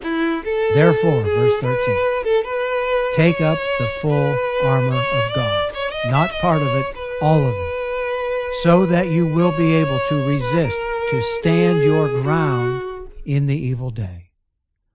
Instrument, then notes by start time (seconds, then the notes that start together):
violin
0.03 E4
0.44 A4
1.24 G#4
1.63 B4
2.23 A4
2.44 B4
3.24 C#5
4.09 B4
4.91 C#5
5.29 D5
5.74 C#5
5.90 D#5
6.14 E5
6.31 D#5
6.51 C#5
6.95 B4
9.39 C#5
10.40 B4
10.63 A#4
11.42 G#4
12.24 F#4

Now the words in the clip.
Therefore, verse 13, Take up the full armor of God. Not part of it, all of it. So that you will be able to resist, to stand your ground in the evil day.